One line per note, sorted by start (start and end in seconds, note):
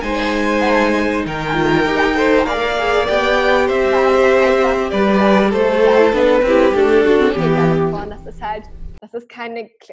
0.00 1.24 G#3
0.00 1.53 D#4
0.00 1.25 C5
0.00 1.22 G#5
1.25 1.85 D#3
1.25 2.16 A#4
1.25 2.44 G5
1.53 1.84 F4
1.85 2.46 D#4
1.85 2.14 G4
2.14 2.45 A4
2.14 2.46 C5
2.44 3.08 A#3
2.44 2.75 A#4
2.44 3.66 D5
2.44 3.05 F5
2.78 3.07 G#4
3.07 3.69 B3
3.07 5.81 G4
3.07 3.68 G5
3.66 4.91 C4
3.66 4.89 C5
3.66 4.90 E5
4.90 5.53 G3
4.90 5.49 B4
4.90 5.51 D5
5.49 6.12 A3
5.49 6.41 A4
5.49 6.14 C5
5.81 5.96 F#4
5.98 6.12 E4
6.12 6.41 B3
6.12 6.43 D4
6.12 6.75 B4
6.41 6.72 C4
6.41 6.74 E4
6.41 7.04 G4
6.74 7.05 A3
6.74 7.35 D4
6.74 7.36 A4
7.04 7.17 D4
7.04 7.33 F#4
7.17 7.33 C4
7.33 7.96 E3
7.33 7.96 B3
7.33 7.94 G4
7.33 7.98 G4